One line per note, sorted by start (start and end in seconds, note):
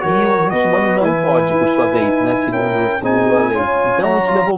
0.00 0.52 F#3
0.00 1.00 F#4
0.00 0.52 A#4
0.00 0.49 C#5
0.49 1.00 B3
0.49 2.52 B4
0.49 0.99 D#5
1.00 1.50 E3
1.00 3.00 E4
1.00 2.52 G#5
1.50 2.00 E4
2.01 2.51 D#4
2.51 3.01 C#4
2.51 3.01 A#4
2.51 3.02 G5
3.01 3.52 C4
3.01 3.53 D#4
3.01 3.51 G#4
3.01 4.03 G#5
3.52 4.04 C#4
3.52 4.02 F4
3.52 4.51 C#5
4.02 4.51 F#3
4.02 4.27 F#4
4.02 4.51 A#5
4.27 4.51 F4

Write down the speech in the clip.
e o muçulmano não pode, por sua vez, né? Segundo segundo a lei. Então isso levou